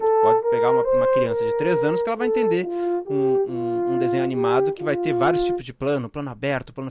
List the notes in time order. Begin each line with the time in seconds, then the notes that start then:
0.00 A4
0.42 A#4
0.84 C5
1.26 A#4
2.17 A4
2.61 F4
3.05 G4
3.47 F4
4.31 G4
4.78 F4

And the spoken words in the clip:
Tu pode pegar uma, uma criança de 3 anos que ela vai entender um, um, um, desenho animado que vai ter vários tipos de plano, plano aberto, plano